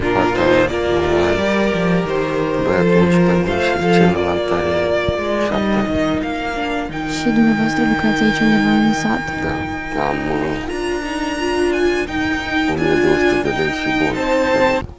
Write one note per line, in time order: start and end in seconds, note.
0.00 0.69 A#2
0.00 0.33 D4
0.00 0.70 F4
0.00 0.35 A#4
0.33 0.68 D#4
0.33 0.67 C5
0.67 1.03 A#3
0.67 1.38 F4
0.67 2.75 A#4
0.67 2.05 D5
1.05 1.37 A3
1.37 1.71 G3
1.37 2.76 G4
1.74 2.03 F3
2.03 2.72 D#3
2.03 3.45 C5
2.75 3.46 F3
2.75 5.49 F4
2.75 3.10 A4
3.11 3.44 A#4
3.44 3.79 A3
3.44 3.78 C5
3.44 4.14 F5
3.79 4.14 F3
3.79 4.14 A4
4.14 5.18 A#3
4.14 14.14 A#4
4.14 5.51 D5
5.18 5.50 G#3
5.49 5.85 G3
5.49 6.53 D#4
5.49 6.20 D#5
5.87 6.21 D#3
6.22 6.88 A#3
6.22 6.91 F5
6.55 6.89 D4
6.88 9.99 D#3
6.88 10.67 D#4
6.88 10.69 G5
9.99 10.68 D#4
10.67 12.07 D4
10.67 11.02 F4
10.67 11.72 A#5
11.03 11.37 D#4
11.39 12.06 F4
11.72 12.06 G#5
12.06 12.75 D#4
12.06 12.76 D#4
12.06 12.76 G5
12.77 13.45 D4
12.77 13.45 F4
12.77 13.44 G#5
13.44 14.14 D#4
13.44 14.81 D#4
13.44 14.13 G5
14.14 14.81 C4
14.14 14.81 C5
14.14 14.81 A5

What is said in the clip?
fata 9 ani, băiatul 11 luni și celălalt are 7 ani. Și dumneavoastră lucrați aici undeva în sat? Da, am uh, 1200 de lei și bonuri pe lună.